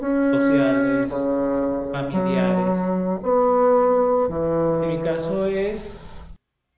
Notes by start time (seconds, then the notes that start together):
0.00 C#4
1.09 C#3
2.12 F#3
3.22 B3
4.28 E3